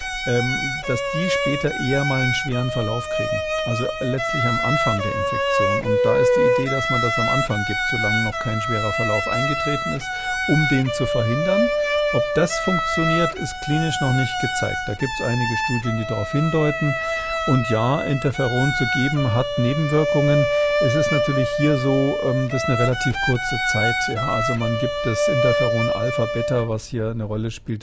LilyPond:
\new Staff \with { instrumentName = "violin" } { \time 4/4 \tempo 4 = 72 fis''4 cis''4 fis''4 dis''4~ | dis''4 e''4 cis''4 b'4 | e''4 fis''4 e''2 | fis''4 d''2 e''4 |
fis''2 a''4 e''4~ | e''2 fis''4 d''4~ | d''2. e''8 fis''16 g''16 | fis''4 e''8 d''2~ d''8 | }